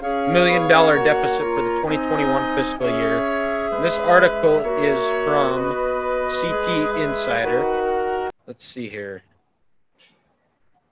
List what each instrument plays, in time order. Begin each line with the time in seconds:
0.00 bassoon C#4, clarinet G#4, oboe C#5, flute F5
0.47 bassoon B3
0.69 bassoon C#4
0.92 bassoon A#3, clarinet F#4, flute F#5
1.40 clarinet F4, flute A#5
1.84 bassoon C4, clarinet D#4, oboe D#5, flute G#5
2.78 bassoon C#4, clarinet G#4, oboe C#5, flute E5
3.70 bassoon G#3, oboe B4
4.62 bassoon A#3, clarinet F#4, oboe C#5
5.53 bassoon B3, oboe B4, flute D#5
6.47 bassoon G#3, clarinet G#4
6.91 flute E5
7.39 bassoon D#3, clarinet F#4, flute F#5
7.83 oboe A#4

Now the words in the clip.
million dollar deficit for the 2021 fiscal year. And this article is from CT Insider. Let's see here.